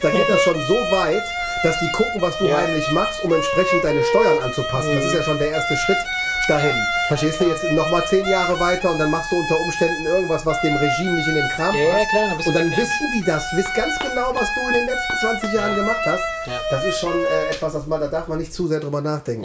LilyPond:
\new Staff \with { instrumentName = "violin" } { \time 4/4 \tempo 4 = 109 cis''4 dis''4 f''2 | dis''2 cis''4 ais'4 | dis''2 f''4 fis''4 | f''4 dis''2 f''8 fis''8 |
gis''2. f''4 | fis''4 a''4. gis''4. | fis''2 gis''4 fis''4 | e''2 dis''4 cis''4 | }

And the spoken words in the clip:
Da geht das schon so weit, dass die gucken, was du ja. heimlich machst, um entsprechend deine Steuern anzupassen. Mhm. Das ist ja schon der erste Schritt dahin. Ja, Verstehst ja, du jetzt noch mal zehn Jahre weiter und dann machst du unter Umständen irgendwas, was dem Regime nicht in den Kram ja, passt. Ja, klar, dann und dann wissen die das, wissen ganz genau, was du in den letzten 20 Jahren gemacht hast. Das ist schon äh, etwas, das man, da darf man nicht zu sehr drüber nachdenken.